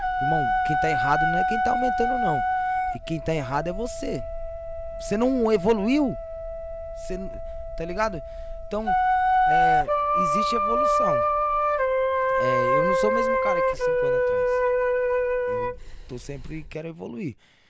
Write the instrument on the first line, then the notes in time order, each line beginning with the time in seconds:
flute
0.00 F#5
2.94 E5
8.83 F#5
9.86 D5
11.78 C5
13.78 B4